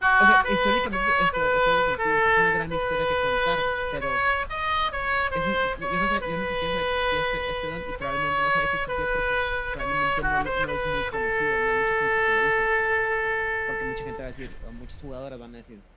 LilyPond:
\new Staff \with { instrumentName = "oboe" } { \time 4/4 \tempo 4 = 135 fis'4 b'4 cis''4 b'4~ | b'8 a'4. b'2~ | b'4 cis''4 dis''4 cis''4 | c''4 cis''4 b'2~ |
b'2 cis''2 | b'2 cis''4 fis'8 c''8 | b'4 a'2.~ | a'1 | }